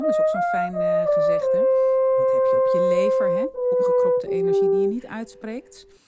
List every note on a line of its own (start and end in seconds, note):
0.00 0.33 D#5
0.33 0.69 F5
0.73 1.06 D#5
1.06 1.41 D5
1.41 3.53 C5
3.54 4.24 B4
4.25 4.96 G4